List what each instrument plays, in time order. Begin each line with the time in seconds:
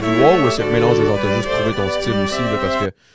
0.00 cello A3, viola E4, violin C#5 E5
0.29 viola A4
0.41 viola G4
0.57 cello D3, viola F#4, violin A4 D5
1.13 cello G3, viola G4, violin B4
1.44 cello A3, violin C5
1.71 cello B3, violin D5
2.04 cello G3
2.30 cello C4, violin E5
2.59 violin C5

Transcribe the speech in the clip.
vouloir ou c'est un mélange de genre t'as juste trouvé ton style aussi là parce que tu